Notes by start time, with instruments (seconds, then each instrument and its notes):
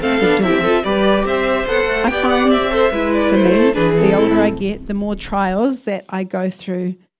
0.00 cello A3, viola C4, violin A4 F5
0.20 cello B3, viola D4
0.41 cello C4, viola E4, violin G4 E5
0.62 viola F4, violin A4
0.83 cello G3, viola G4, violin B4 D5
1.24 cello C4, violin C5 E5
1.67 cello B3, viola A4, violin F#5
1.85 cello A3
2.06 cello B3, viola G4, violin D5 G5
2.29 violin F#5
2.47 cello C4, violin E5
2.70 viola A4, violin C5
2.91 cello G#3, viola E4, violin B4
3.13 violin D5
3.33 cello A3, violin C5
3.56 violin A4
3.73 cello E3, viola D4, violin G#4 B4
3.97 viola C4, violin A4
4.16 cello A2, violin E4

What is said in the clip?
the door. I find for me, the older I get, the more trials that I go through,